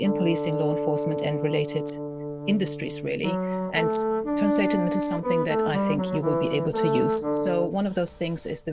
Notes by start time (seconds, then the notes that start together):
0.00 D3
3.22 F#3
3.73 A3
4.23 D4
5.22 B3
5.47 A3
5.72 G3
5.96 F#3
6.20 E3
6.71 A3
7.20 D3